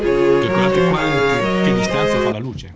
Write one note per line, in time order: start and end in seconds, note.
0.00 0.47 C#3
0.00 0.48 F4
0.00 0.46 G#4
0.00 0.96 C#5
0.47 0.70 F#3
0.47 0.97 F#4
0.47 0.70 A#4
0.71 0.95 F3
0.71 0.94 C5
0.94 1.17 D#3
0.94 1.39 G#4
0.94 1.75 C#5
0.94 1.42 F5
1.17 1.40 C#3
1.39 1.87 F#3
1.39 1.85 A#4
1.39 2.32 D#5
1.77 1.87 A#4
1.87 2.32 G#3
1.87 2.12 G#4
1.87 2.32 C5
2.12 2.32 F#4